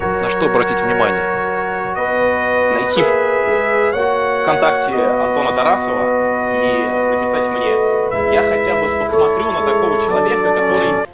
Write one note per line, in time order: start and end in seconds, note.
0.00 1.96 F#3
0.00 2.93 F#4
0.00 1.97 A#4
0.00 1.94 C#5
1.94 2.94 B3
1.94 3.92 B4
1.94 2.93 D#5
2.94 3.43 A#3
2.94 3.93 G#4
2.94 3.92 E5
3.45 3.93 G#3
3.92 4.92 A#3
3.92 8.13 F#4
3.92 4.90 C#5
3.92 4.90 F#5
4.91 7.62 B3
4.91 9.09 B4
4.91 8.10 D#5
7.62 8.11 A3
8.10 9.10 G#3
8.10 10.09 E4
8.10 9.08 E5
9.09 9.59 A3
9.09 11.05 A4
9.09 10.09 C#5
9.59 10.06 G#3
10.06 11.05 F#3
10.06 10.57 D4
10.06 11.05 D5
10.57 11.05 C#4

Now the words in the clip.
на что обратить внимание? Найти в ВКонтакте Антона Тарасова и написать мне. Я хотя бы посмотрю на такого человека, который